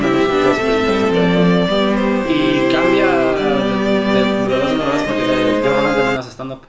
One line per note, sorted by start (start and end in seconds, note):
0.00 0.29 C4
0.00 0.29 E4
0.00 0.55 G4
0.00 1.12 E5
0.29 0.57 B3
0.29 0.58 D4
0.55 0.85 A3
0.55 1.69 C4
0.55 1.68 A4
0.86 1.10 G3
1.10 1.66 F3
1.10 1.95 D5
1.67 2.23 G3
1.67 2.25 B3
1.67 5.05 G4
1.95 3.35 C5
2.25 3.38 C3
2.25 3.37 E4
3.36 4.49 G3
3.36 4.50 B3
3.36 4.48 D5
4.49 4.75 C4
4.49 4.78 C4
4.49 5.61 D#5
4.75 5.03 A#3
4.75 5.07 D4
5.05 6.16 G#3
5.05 5.62 D#4
5.05 6.16 C5
5.62 6.16 G#4
5.62 6.16 F5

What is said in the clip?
una perspectiva súper interesante de todo. Y cambia de, de, de lo ves donde lo ves porque eh, Joe Rogan también hace stand-up.